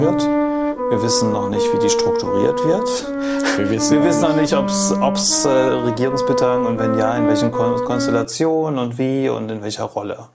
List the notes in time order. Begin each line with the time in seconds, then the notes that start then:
0.00 D4
0.75 B3
1.52 A#3
2.23 B3
3.01 C#4
3.75 D4
4.49 G3
5.29 D#4
5.99 B3
6.75 C4
7.14 D4
7.50 B3
7.87 C#4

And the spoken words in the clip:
wird. Wir wissen noch nicht, wie die strukturiert wird. Wir wissen, Wir wissen noch nicht, ob es äh, Regierungsbeteiligung und wenn ja, in welchen Konstellationen und wie und in welcher Rolle.